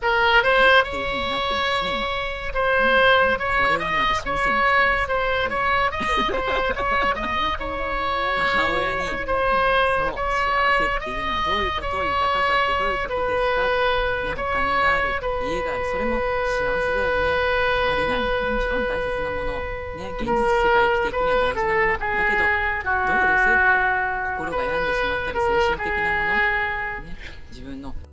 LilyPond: \new Staff \with { instrumentName = "oboe" } { \time 4/4 \tempo 4 = 71 ais'8 c''8 cis''2 c''4 | cis''8 dis''8 cis''4 c''8 cis''8 dis''8 c''8 | cis''8 dis''8 cis''2 c''4 | cis''4 dis''4 cis''4. b'8~ |
b'4 cis''4 b'2~ | b'1 | ais'4 b'8 a'8 gis'4 fis'4~ | fis'4 b'4 ais'8 gis'4. | }